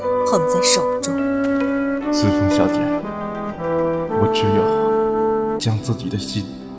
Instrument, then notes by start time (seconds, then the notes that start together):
bassoon
0.00 B3
0.99 C#4
2.03 D4
3.02 G#3
3.57 E3
4.08 A3